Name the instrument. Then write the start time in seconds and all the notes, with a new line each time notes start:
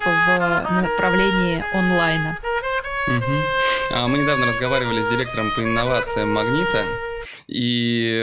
oboe
0.00 G#4
0.39 F4
0.63 D#4
0.82 A#4
1.59 G#4
2.43 A#4
2.62 C5
2.83 C#5
3.20 C5
4.06 C#5
4.63 B4
4.83 A#4
5.24 D#5
5.63 C#5
5.85 B4
6.06 A#4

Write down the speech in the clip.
в направлении онлайна. Угу. Мы недавно разговаривали с директором по инновациям Магнита, и